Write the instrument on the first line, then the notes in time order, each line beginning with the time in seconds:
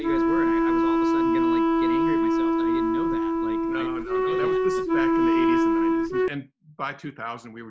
clarinet
0.00 E4
4.05 F#4
4.86 E4
6.10 F#4